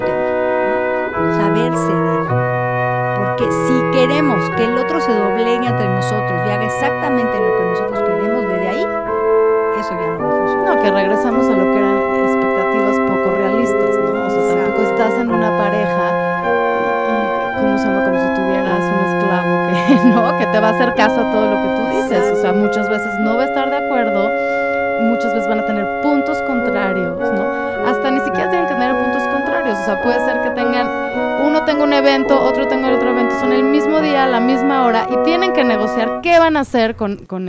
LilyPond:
<<
  \new Staff \with { instrumentName = "trumpet" } { \time 4/4 \tempo 4 = 53 b'4. cis''8 dis''4 cis''4~ | cis''4 dis''2 e''4 | c''4 d''4 e''2~ | e''8 f''4 gis''4 g''4. |
gis''2~ gis''8 g''4 f''16 fis''16 | f''1 | fis''4 gis''2 fis''4 | e''2. dis''4 | }
  \new Staff \with { instrumentName = "horn" } { \time 4/4 fis'4 gis'8 ais'8 b'2 | ais'4 b'2. | a'4 g'2.~ | g'8 gis'8 ais'8 c''4 cis''4 c''8~ |
c''1~ | c''8 cis''2.~ cis''8~ | cis''1 | gis'4 fis'8 gis'8 ais'4 b'4 | }
  \new Staff \with { instrumentName = "trombone" } { \time 4/4 dis'4 e'4 fis'4 gis'4 | fis'2. e'4~ | e'4 d'4 c'2~ | c'4. f'2 e'8~ |
e'8 f'2 dis'4 gis'8~ | gis'1 | cis'8 fis'4. e'8 dis'8 cis'8 dis'8 | e'8 dis'8 cis'4 fis'2 | }
  \new Staff \with { instrumentName = "tuba" } { \time 4/4 b4 e4 b,4 e4 | fis4 b,4 b8 a8 gis4 | a4 b4 c'2 | gis4 g8 f4 ais4 c'8~ |
c'8 f2 c'4 gis8~ | gis8 cis'2. b8 | ais8 gis8 fis8 b8 cis'8 b8 ais8 b8 | cis'8 b8 ais8 gis8 fis4 b4 | }
>>